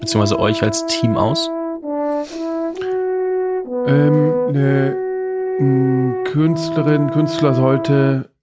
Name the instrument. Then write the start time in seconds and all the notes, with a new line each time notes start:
horn
0.00 E4
1.82 D4
2.30 E4
2.74 F#4
3.64 B3
4.54 F#4
6.36 E4